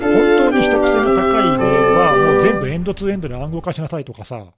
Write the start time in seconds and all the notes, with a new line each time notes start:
0.00 D4 F4 A4 F5
0.51 B3 D4 G4 G5
0.82 F5
1.05 C4 E5
1.57 F#3 A4 D5
2.09 G3 B3 G4